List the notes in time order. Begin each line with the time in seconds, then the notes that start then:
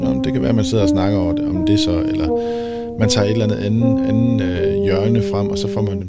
0.00 C4
0.78 D4
1.54 D#4
2.25 A#3
2.99 B3
3.80 C4
4.55 G3